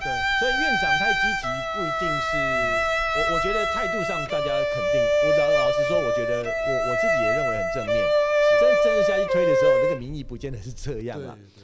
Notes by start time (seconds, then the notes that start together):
0.00 G5
1.43 E5
4.29 D5
6.44 E5
7.87 D5
9.28 C5